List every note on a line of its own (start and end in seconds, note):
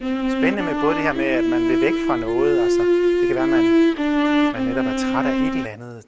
0.01 0.57 C4
0.57 1.14 D4
1.14 2.26 E4
2.26 3.37 F4
3.37 3.94 E4
3.97 4.53 D4
4.54 5.66 C4